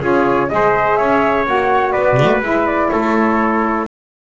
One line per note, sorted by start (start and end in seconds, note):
0.00 0.50 C#4
0.00 0.48 F4
0.00 0.49 G#4
0.00 0.49 C#5
0.49 0.99 G#3
0.49 1.45 G#4
0.49 0.98 C5
0.49 0.96 D#5
0.96 1.46 C#4
0.96 1.92 C#5
0.96 1.44 E5
1.46 1.94 A#3
1.46 2.42 F#4
1.46 1.91 F#5
1.91 2.19 B3
1.91 2.88 B4
1.91 2.39 D5
2.20 2.41 A3
2.41 2.89 G#3
2.41 3.85 E4
2.41 2.66 E5
2.66 2.90 D5
2.90 3.86 A3
2.90 3.86 A4
2.90 3.86 C#5